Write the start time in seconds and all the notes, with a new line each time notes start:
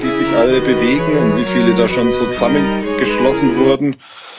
0.00 C#3 E4 G#4 E5
0.24 A#4
0.46 D#3 F#4 B4 D#5
0.94 E3 G#4 C#5
1.41 F#3 F#4 A#4
1.88 B2 B4 D#5
2.36 G3 D#4 A#4
2.82 G#3 G#4 C#5
3.07 B4
3.30 C#3 E4 A#4
3.55 B4
3.64 C#5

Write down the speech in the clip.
die sich alle bewegen und wie viele da schon zusammengeschlossen wurden,